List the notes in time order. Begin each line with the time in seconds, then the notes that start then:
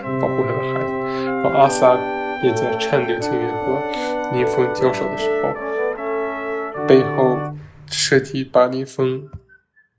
0.00 C3 C4 G4 E5
0.85 C4
1.25 F5
1.61 B3 D4 G5
2.40 A3 C#4 A4
3.18 D4 F#5
3.61 C#4
3.94 B3 B4
4.37 A3
4.77 G3 E5
5.16 A3 A4
5.54 C#4 D5
5.75 B3
5.96 C#4 E5
6.73 D3 F#4 D5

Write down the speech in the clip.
保护他的孩子。然后阿萨也在趁刘青云和林峰交手的时候，背后设计把林峰